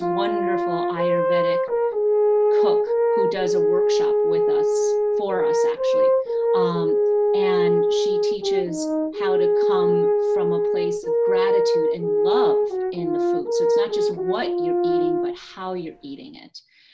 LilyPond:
\new Staff \with { instrumentName = "horn" } { \time 4/4 \tempo 4 = 125 f'2 c''4. ais'8 | gis'2 ais'4 gis'4~ | gis'2. ais'4 | c''4 ais'4 gis'2~ |
gis'4. g'8 dis'4 gis'4~ | gis'2. ais'4~ | ais'4 gis'4. fis'8 f'4 | ais'4 gis'8 fis'8 f'2 | }